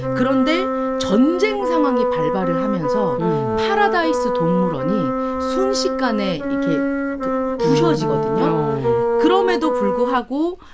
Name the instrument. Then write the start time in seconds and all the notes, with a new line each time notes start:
bassoon
0.00 C4
1.59 B3
2.39 C4
2.80 B3
3.19 A3
4.00 B3
4.76 C4
6.38 C#4
7.19 C4
7.57 A#3
7.99 A3
8.82 A#3
9.60 B3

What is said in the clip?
그런데 전쟁 상황이 발발을 하면서 음. 파라다이스 동물원이 순식간에 이렇게 그 부셔지거든요. 음. 어. 그럼에도 불구하고